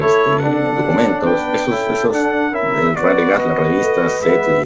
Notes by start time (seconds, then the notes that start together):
0.00 A3 E4 A4 C#5
0.38 D4 F#5
0.85 C#4
1.24 B3 B4 G5
1.69 C#4 E4 A4
2.10 D4 F#5
2.51 C#4 E4 A#4 E5
2.95 B3 F#4 B4 D5
3.38 D#5
3.80 A3
4.19 G#3 B3 E5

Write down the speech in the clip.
este, documentos. Esos, esos el Raregas, las revistas, set y